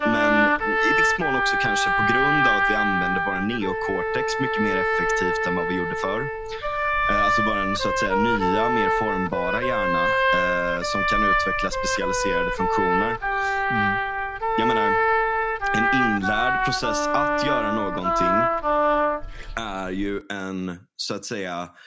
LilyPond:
\new Staff \with { instrumentName = "oboe" } { \time 4/4 \tempo 4 = 100 d'4 a'4 g'2~ | g'2 a'2~ | a'2. d''4~ | d''4 c''8 ais'8 a'4. b'8 |
c''2 d''4. c''8 | b'4 a'4 g'2 | a'2 g'4 fis'4 | d'2 e'4 d'4 | }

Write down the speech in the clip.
Men i viss mån också kanske på grund av att vi använder vår neocortex mycket mer effektivt än vad vi gjorde förr. Eh, Alltså vår så att säga nya, mer formbara hjärna eh, som kan utveckla specialiserade funktioner. Mm. Jag menar, en inlärd process att göra någonting är ju en, så att säga,